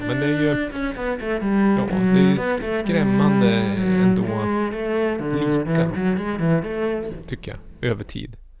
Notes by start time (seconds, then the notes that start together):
0.00 D4
0.72 C#4
0.95 B3
1.20 A3
1.40 G3
1.91 F#3
2.36 B3
2.61 A3
2.84 G3
3.75 F#3
4.26 G#3
4.72 A3
5.19 D3
5.65 E3
5.95 F#3
6.17 G#3
6.39 E3
6.63 A3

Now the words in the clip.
Men det är ju, ja, det är ju sk- skrämmande ändå lika, tycker jag, över tid.